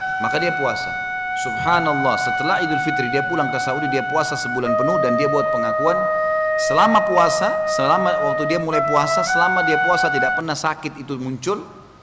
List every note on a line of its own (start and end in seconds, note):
0.00 4.62 F#5
4.64 8.67 D#5
8.71 9.26 E5
9.26 10.41 F#5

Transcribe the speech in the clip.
Maka dia puasa. Subhanallah, setelah Idul Fitri dia pulang ke Saudi, dia puasa sebulan penuh dan dia buat pengakuan Selama puasa, selama waktu dia mulai puasa, selama dia puasa tidak pernah sakit itu muncul